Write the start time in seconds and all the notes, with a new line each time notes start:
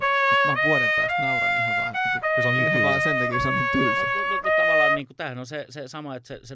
0.00 C#5
0.55 D#5
1.08 F5
1.93 F#5
2.22 D#5
3.31 C#5
4.43 D#5